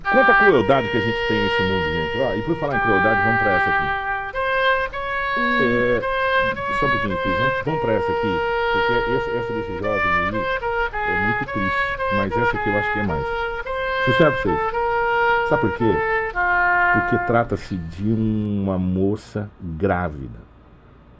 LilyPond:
\new Staff \with { instrumentName = "oboe" } { \time 4/4 \tempo 4 = 110 g'4 ais'2.~ | ais'4 g'2. | c''4 cis''2 c''4 | cis''4 c''4 ais'2~ |
ais'2 d''4 c''8 ais'8 | gis'4 cis''4 c''8 ais'8 gis'4 | ais'4 c''4. a'8 ais'4~ | ais'4 a'4 f'2 | }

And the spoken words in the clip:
Quanta crueldade que a gente tem nesse mundo, gente. Ó, e por falar em crueldade, vamos para essa aqui. E É, só um pouquinho, Cris. Vamos, para essa aqui, porque essa, essa desse jovem aí é muito triste. Mas essa aqui eu acho que é mais. Sucesso pra vocês. Sabe por quê? Porque trata-se de uma moça grávida.